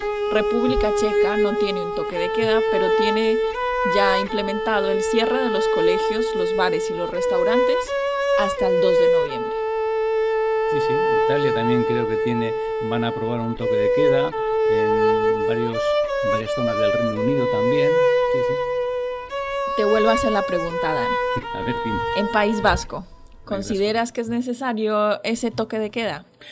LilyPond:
\new Staff \with { instrumentName = "violin" } { \time 4/4 \tempo 4 = 84 gis'2. a'4~ | a'4 b'4 a'2~ | a'2 b'4 cis''4 | b'4 a'2.~ |
a'2. b'4 | a'2 d''8 cis''8 d''4 | b'2. cis''4~ | cis''4 b'4 ais'2 | }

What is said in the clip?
República Checa no tiene un toque de queda, pero tiene ya implementado el cierre de los colegios, los bares y los restaurantes hasta el 2 de noviembre. Sí, sí, Italia también creo que tiene, van a aprobar un toque de queda en varios, varias zonas del Reino Unido también. Sí, sí. Te vuelvo a hacer la pregunta, Dan. a ver, fin. En País Vasco, ¿consideras que es necesario ese toque de queda?